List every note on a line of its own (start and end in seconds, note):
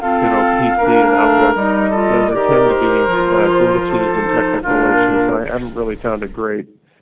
0.00 0.79 C4
0.00 0.78 F4
0.00 0.77 A4
0.00 1.54 F5
0.77 1.15 A#3
0.77 1.57 D4
0.77 1.90 A#4
1.15 1.54 A3
1.55 2.32 G3
1.55 1.93 D#4
1.55 2.30 D#5
1.90 2.31 F4
1.90 2.28 A4
2.30 3.07 D#3
2.30 3.08 G4
2.30 3.87 A#4
2.30 2.69 D5
2.69 4.61 C5
3.07 4.61 F3
3.07 4.22 F4
3.87 4.62 A4
4.22 4.61 D#4
4.62 5.41 A#2
4.62 5.42 D4
4.62 5.39 F4
4.62 5.41 A#4